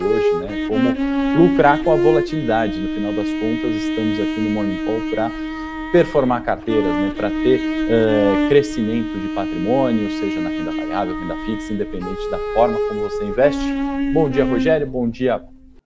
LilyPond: \new Staff \with { instrumentName = "viola" } { \time 4/4 \tempo 4 = 130 gis'4 dis'8 c'8 cis'4. dis'8 | f'4 dis'2.~ | dis'1~ | dis'2~ dis'8 d'4 dis'8~ |
dis'4. d'4 dis'4.~ | dis'1~ | dis'2 gis'2~ | gis'4 cis'2 c'4 | }